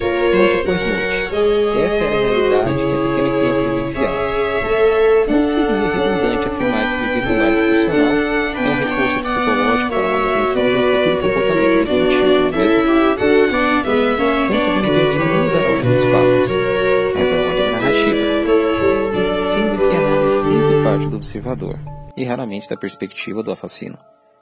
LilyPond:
<<
  \new Staff \with { instrumentName = "violin" } { \time 4/4 \tempo 4 = 91 cis''4 fis''4 dis''2 | cis''2 e''2 | fis''2 g''2 | fis''4 g''4 fis''4 e''4 |
d''4 cis''4 d''4 e''4 | fis''4 e''4 d''4 cis''4 | b'4 cis''4 d''4 e''8 d''8 | cis''4 d''4 b'4 a'4 | }
  \new Staff \with { instrumentName = "viola" } { \time 4/4 ais'8 c''8 cis''2 c''4 | gis'2 cis''2 | a'2 b'4 a'4~ | a'4 b'8 cis''8 d''4 cis''4 |
b'4 ais'4 fis'4 e'4 | a'8 d''8 b'8 cis''4 b'4 ais'8 | fis'4 ais'4 b'2 | a'2 g'2 | }
  \new Staff \with { instrumentName = "viola" } { \time 4/4 f'4 ais'4 gis'4. fis'8 | e'2 gis'4 a'4 | d'2. e'4 | d'2 b4 fis'4~ |
fis'4. e'8 d'4 a'8 g'8 | fis'8 d'8 b8 cis'8 d'8 fis'8 g'8 fis'16 e'16 | d'4 fis'2 e'4~ | e'4 d'2. | }
  \new Staff \with { instrumentName = "tuba" } { \time 4/4 ais4 fis4 gis2 | cis2 cis'4 a4 | d'4 cis'4 b4 cis'4 | d'4 b2 ais4 |
b4 fis4 b4 cis'4 | d'8 b8 gis8 ais8 b8 d8 e8 fis8 | b,4 fis4 b4 gis4 | a8 g8 fis4 g4 d4 | }
>>